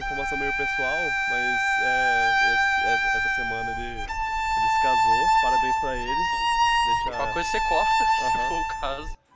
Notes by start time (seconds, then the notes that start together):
0.00 G5
4.08 A5
6.06 A#5
7.12 A5